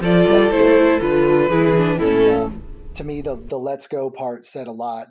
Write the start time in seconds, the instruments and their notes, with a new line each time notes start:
0.00 cello F3, viola F4, violin A4 D5
0.27 cello G3
0.50 cello A3, viola E4, violin C5
1.00 cello D3, viola F4, violin B4
1.48 cello E3, viola E4, violin G#4
1.77 viola D4
1.97 cello A2, viola C#4, violin E4 A4